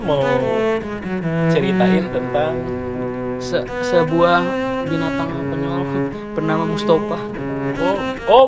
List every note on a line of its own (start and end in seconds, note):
0.01 0.21 C#4
0.21 0.41 B3
0.41 0.81 A3
0.81 1.02 G#3
1.04 1.22 F#3
1.22 1.60 E3
1.60 2.01 F#3
2.03 3.66 B2
3.68 4.08 B3
4.08 4.87 C4
4.87 5.28 C#4
5.31 6.11 C#3
6.11 7.34 G#3
7.37 7.75 C#3
7.75 7.95 C#4
7.95 8.16 C4
8.17 8.38 A#3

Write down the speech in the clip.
mau ceritain tentang Se sebuah binatang konyol bernama Mustafa. oh oh